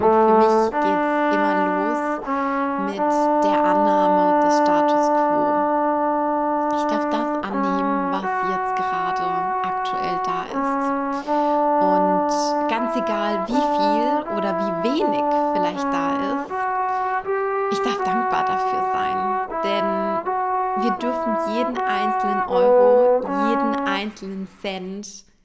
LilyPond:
\new Staff \with { instrumentName = "trombone" } { \time 4/4 \tempo 4 = 80 a4 d'2 cis'4 | d'1~ | d'2 cis'4 fis'4~ | fis'2 cis'4 d'4~ |
d'4 e'4 d'4 e'4 | d'4 cis'4 fis'4 g'4 | fis'2 e'4 fis'4 | e'4 fis'4 b4 cis'4 | }